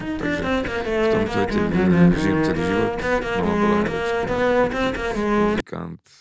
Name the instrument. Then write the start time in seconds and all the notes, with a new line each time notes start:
cello
0.00 D#4
0.21 D4
0.43 C4
0.66 A#3
0.85 A3
1.26 A#3
1.50 G#3
1.74 F#3
1.90 F3
2.14 D#3
2.55 A#3
3.01 B3
3.22 A#3
3.43 G#3
3.87 A#3
4.28 B3
4.72 C4
4.95 A#3
5.14 G#3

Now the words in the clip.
Takže v tom svete žijem celý život. Mama bola herečka, otec muzikant,